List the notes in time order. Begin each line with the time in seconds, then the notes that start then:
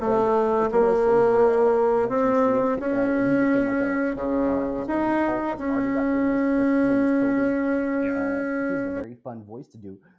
0.00 A3
0.71 A#3
2.08 C4
2.79 C#4
4.15 C#3
4.87 D#4
5.58 C#4